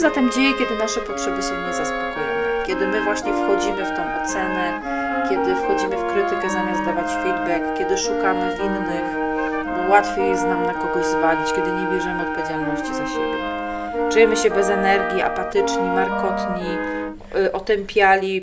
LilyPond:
<<
  \new Staff \with { instrumentName = "flute" } { \time 4/4 \tempo 4 = 112 dis''2 f''2 | g''4 gis''4 f''4 g''4 | gis''4 f''4 g''4 f''4 | ais''4 f''4 g''4 f''4 |
g''2 f''2 | g''1~ | g''4 f''2 dis''4~ | dis''4 f''4 dis''4 b'4 | }
  \new Staff \with { instrumentName = "oboe" } { \time 4/4 c''2 cis''2~ | cis''4 c''4 ais'2 | c''4 gis'4 ais'8 c''8 cis''4~ | cis''4 c''4 ais'2~ |
ais'4. c''16 d''16 c''4 ais'4~ | ais'1 | c''2 ais'8 f'8 g'4~ | g'4 ais'2 gis'4 | }
  \new Staff \with { instrumentName = "clarinet" } { \time 4/4 gis'1 | ais'4 dis'4 f'4 dis'4~ | dis'4 cis'4. dis'8 f'4 | dis'2. d'4 |
dis'2. d'4 | dis'1~ | dis'2 d'4 ais4~ | ais4 cis'4 ais4 dis'4 | }
  \new Staff \with { instrumentName = "bassoon" } { \time 4/4 gis2 cis'4 c'4 | ais4 c'4 d'4 dis'4 | gis4 cis'8 c'8 ais4. gis8 | g4 gis4 dis4 ais4 |
g8 f8 dis4 gis4 ais4 | dis2. dis'8 d'8 | c'8 ais8 gis4 ais4 dis4~ | dis4 ais4 g4 gis4 | }
>>